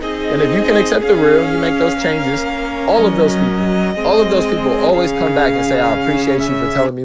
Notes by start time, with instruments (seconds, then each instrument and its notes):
0.00 cello C4, viola D#4, violin G#4 D#5
1.01 cello C#4, viola C#4, violin F5
1.97 cello A#3, violin A#4
2.95 cello F#3, violin D#5
3.94 cello G#3, viola C4, violin G#4
4.93 cello C#3, viola C#4, violin F5
6.39 violin E5